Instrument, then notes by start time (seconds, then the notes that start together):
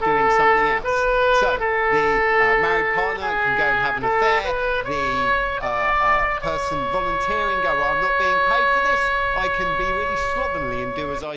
oboe
0.00 A4
0.84 B4
1.59 A4
3.21 G#4
4.01 A4
4.44 B4
4.84 C#5
5.61 D5
6.41 C#5